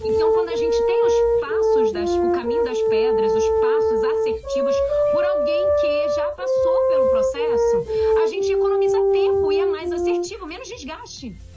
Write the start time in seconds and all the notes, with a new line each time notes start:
0.00 A4
0.47 A#4
1.46 A4
1.92 F4
2.43 A#4
2.68 A4
4.43 C#5
4.89 D5
6.38 C5
7.35 A#4
7.86 A4
8.32 G4
9.81 F4